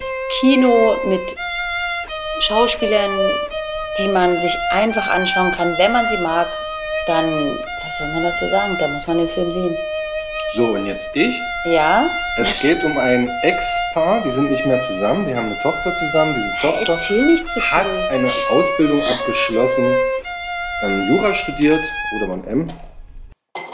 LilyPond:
\new Staff \with { instrumentName = "violin" } { \time 4/4 \tempo 4 = 86 c''2 f''4 dis''4 | d''4 dis''4 f''4 g''4 | f''4 dis''2 f''4~ | f''4 dis''2. |
f''2 fis''4 f''4 | dis''2 f''2 | fis''4 f''8 dis''8 cis''4 dis''8 cis''8 | c''4 f''2 gis''4 | }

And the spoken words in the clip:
Kino mit Schauspielern, die man sich einfach anschauen kann, wenn man sie mag, dann, was soll man dazu sagen? Da muss man den Film sehen. So, und jetzt ich. Ja, Es geht um ein Ex-Paar, die sind nicht mehr zusammen, die haben eine Tochter zusammen. Diese Tochter erzähl nicht zu hat eine Ausbildung abgeschlossen, ähm, Jura studiert oder man M